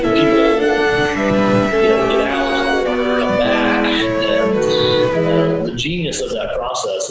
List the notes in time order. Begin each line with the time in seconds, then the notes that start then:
0.00 C#4 E4 A4 E5
0.57 D4 F#5
1.14 G3 B4 E5
1.70 A3 C#4 A4
1.98 G4
2.27 A#3 F#4 F#5
2.85 B3 D5
3.42 G#3 E4
3.98 A3 C#5
4.52 D#3 F#4 B4
5.11 E3 G#3 E4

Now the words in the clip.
when people you know get out or come back and uh, the genius of that process